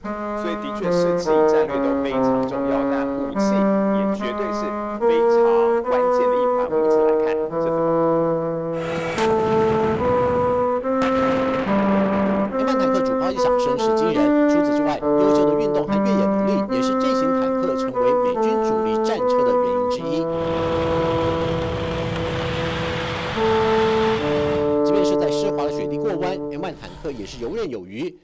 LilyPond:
\new Staff \with { instrumentName = "bassoon" } { \time 4/4 \tempo 4 = 72 gis4 f8 dis8 cis8 c8 cis4 | g4 gis4 ais4 b4 | dis4 e2 a4 | b4 c'4 g4 c'4 |
b8 a8 d'4 d4 g4 | c'4. b8 a4 b4 | e1 | a4 d2. | }